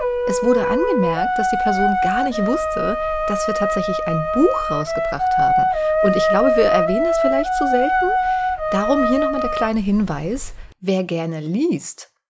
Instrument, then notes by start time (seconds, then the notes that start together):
flute
0.00 B4
1.15 F#5
2.30 D#5
4.85 E5
5.16 F#5
5.73 D#5
6.86 E5
7.43 F#5
8.57 D#5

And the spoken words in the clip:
es wurde angemerkt, dass die Person gar nicht wusste, dass wir tatsächlich ein Buch rausgebracht haben. Und ich glaube, wir erwähnen das vielleicht zu selten. Darum hier nochmal der kleine Hinweis. Wer gerne liest,